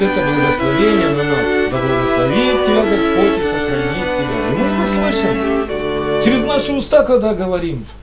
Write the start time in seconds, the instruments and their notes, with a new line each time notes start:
0.00 cello B3, viola D4, violin B4 G5
0.58 cello C#4, viola E4, violin E5
0.86 violin A4
1.14 viola D4, cello D4, violin F#5
1.41 viola F#4
1.69 cello E4, viola G4, violin B4 E5
2.28 cello B3, viola F#4, violin D5
2.82 cello C#4, viola E4, violin A4 E5
3.39 viola D4, cello D4, violin F#5
3.71 cello C#4
3.96 cello B3, violin B4
4.27 cello A3
4.55 cello G3, violin E5
5.09 cello A3, viola C#4, violin A4
5.41 violin G4
5.65 cello D3, viola A3, violin F#4 D5